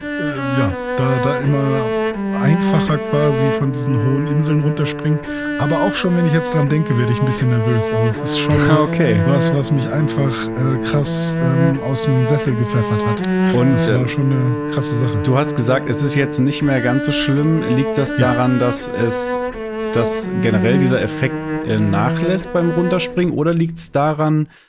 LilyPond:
\new Staff \with { instrumentName = "cello" } { \time 4/4 \tempo 4 = 83 d'8 cis'8 b4 a4 g4 | a4 d2~ d16 d'8.~ | d'16 b4 gis4 a4 d8.~ | d16 e4 a,2 e8.~ |
e16 a4 gis4 fis8 e8 d8.~ | d2. d'4 | a4 d'8 cis'8 b4 a4 | fis4 dis4 e4 b4 | }